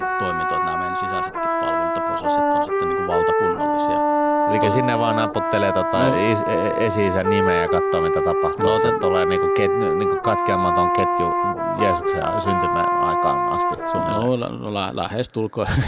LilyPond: \new Staff \with { instrumentName = "trombone" } { \time 4/4 \tempo 4 = 135 fis'2. e'4~ | e'4 d'4 g'4 a'4 | d'1 | e'1~ |
e'16 a'4 g'2 a'8.~ | a'16 g'2~ g'8. f'4~ | f'2 e'8 f'8 g'8 e'8 | f'2. e'4 | }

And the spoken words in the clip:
toiminto, että nämä meidän sisäisetkin palvelut ja prosessit on sitten niin kuin valtakunnallisia. Eli Tos... sinne vaan naputtelee tota no, esi nimeä ja katsoo, mitä tapahtuu. No, se te... tulee niin kuin ket, niin kuin katkeamaton ketju Jeesuksen syntymäaikaan asti suunnilleen. No, no lä- lähes tulkoon.